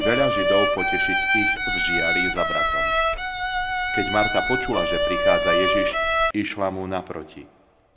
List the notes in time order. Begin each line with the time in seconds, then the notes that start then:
0.00 D5
0.77 G5
1.56 F#5
2.36 E5
3.17 F#5
4.73 D5
5.92 E5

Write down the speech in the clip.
veľa Židov potešiť ich v žiali za bratom. Keď Marta počula, že prichádza Ježiš, išla mu naproti.